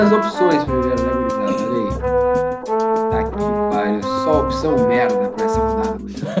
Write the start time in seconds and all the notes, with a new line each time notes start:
0.00 E4
0.34 D4
0.66 C4
2.00 B3
2.65 A3
3.33 G#3
4.00 C4
4.65 B3
5.35 A3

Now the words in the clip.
as opções primeiro, né, gurizada? Olha aí. Tá que pariu. Só opção merda pra essa rodada,